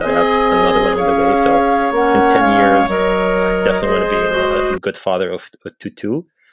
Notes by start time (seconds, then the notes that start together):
0.00 C4 G#4 D#5 G#5
0.97 C#4 C#5 F5
1.91 A#3 C#4 F#5
2.40 G#3 F5
2.87 F#3 A#4 D#5
3.81 G#3 G#4 C5
4.30 F#4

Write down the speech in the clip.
I have another one on the way. So in ten years, I definitely want to be you know a good father of, two two.